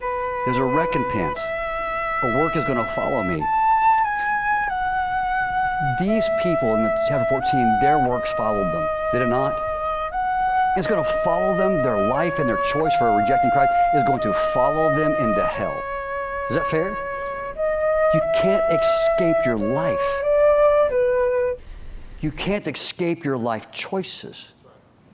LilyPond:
\new Staff \with { instrumentName = "flute" } { \time 4/4 \tempo 4 = 89 b'2 e''2~ | e''4 a''4 gis''4 fis''4~ | fis''4 e''2 fis''4 | dis''2. fis''4 |
dis''2 cis''4 f''4~ | f''4 dis''2 cis''4~ | cis''2 dis''4 e''4~ | e''4 cis''4 d''4 b'4 | }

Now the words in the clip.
There's a recompense. A work is going to follow me. These people in the chapter 14, their works followed them. Did it not? It's going to follow them. Their life and their choice for rejecting Christ is going to follow them into hell. Is that fair? Yep. You can't escape your life. You can't escape your life choices.